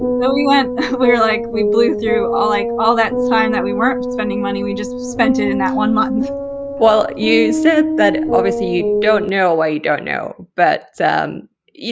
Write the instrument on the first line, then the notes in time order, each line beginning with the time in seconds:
tuba
0.00 B3
1.02 A#3
1.52 G#3
2.05 A#3
3.09 B3
5.17 C4
6.20 C#4
7.21 D#4
8.28 A#3
8.77 G#3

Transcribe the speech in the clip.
so we went, we were like, we blew through all like all that time that we weren't spending money. We just spent it in that one month. Well, you said that obviously you don't know why you don't know, but um, you